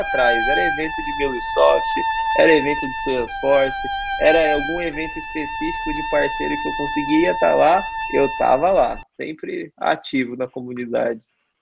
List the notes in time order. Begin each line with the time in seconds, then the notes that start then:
0.00 G5
0.82 A5
3.27 G5
4.92 A5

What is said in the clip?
atrás. Era evento de MuleSoft, era evento de Salesforce, era algum evento específico de parceiro que eu conseguia estar lá, eu estava lá, sempre ativo na comunidade.